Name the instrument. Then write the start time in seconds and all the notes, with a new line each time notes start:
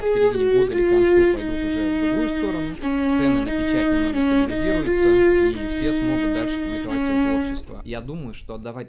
viola
0.00 G#4
0.34 F#4
0.72 F4
1.36 D#4
2.82 C#4
3.46 D#4
4.13 C#4
4.49 D#4
4.85 F4
5.54 D#4
6.88 C#4